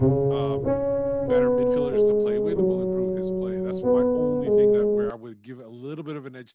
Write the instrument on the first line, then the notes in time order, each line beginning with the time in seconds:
tuba
0.00 C#3
0.64 C#4
1.28 B3
1.91 G#3
2.55 F#3
3.83 B3
4.45 G#3